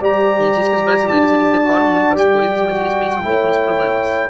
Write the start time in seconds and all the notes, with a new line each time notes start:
0.00 G3 G4 D5 A#5
1.08 D4 A5
1.61 F#4
2.15 G3 G4 G5
2.69 F#4
3.21 A3 E4 C#5